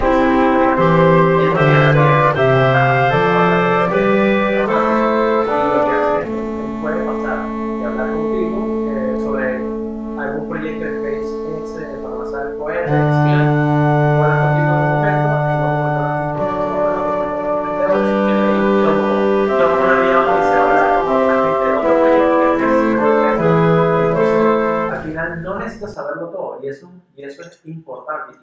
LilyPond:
<<
  \new Staff \with { instrumentName = "flute" } { \time 4/4 \tempo 4 = 77 g'4 c''4 e''8 d''8 e''8 f''8 | d''2 c''4 d''4 | e''1~ | e''1~ |
e''8 fis''2.~ fis''8~ | fis''4 d''2 b'4~ | b'4 e''4 f''4 e''4~ | e''8 d''8 c''4 b'4 c''4 | }
  \new Staff \with { instrumentName = "clarinet" } { \time 4/4 e'4 g'4 c''8 b'8 c''4~ | c''4 b'4 a'4. gis'8 | a'1~ | a'1~ |
a'1~ | a'2. g'4~ | g'1 | e'4. a'8 gis'4 a'4 | }
  \new Staff \with { instrumentName = "trombone" } { \time 4/4 c'2 g'8 f'8 g'4 | a'4 g'4 e'4 d'4 | cis'1~ | cis'1~ |
cis'8 d'2.~ d'8~ | d'1~ | d'4 c'4 d'4 c'4 | b4 c'8 d'8 e'2 | }
  \new Staff \with { instrumentName = "double bass" } { \time 4/4 c'4 e4 d4 c4 | f4 g4 a4 b4 | a1~ | a1~ |
a8 d2.~ d8~ | d4 fis2 g4~ | g4 c'4 b4 c'4 | gis4 a4 e4 a4 | }
>>